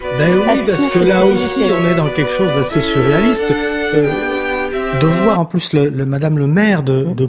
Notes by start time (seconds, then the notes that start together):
0.00 B3 F#4 B4 D5
0.67 A#3 C#5 F#5
1.02 B4
1.34 C#5
1.68 E5
2.01 B3 B4 D5
2.69 C#4 E4 A4 E5
3.36 D4 F#5
4.01 B3 G4 G5
4.72 C4 E5